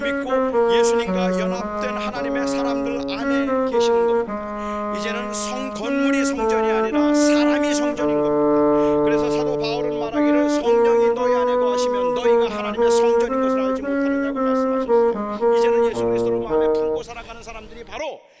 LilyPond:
\new Staff \with { instrumentName = "bassoon" } { \time 4/4 \tempo 4 = 113 cis'8 c'8 ais4 fis4 gis4 | cis2 cis'8 c'8 ais4 | gis2. cis'4 | a4 d'2 d4~ |
d2. d'4 | ais4 b2 ais8 gis8 | ais4 c'4 cis'4 c'4 | ais8 gis8 ais4 ais,4 dis4 | }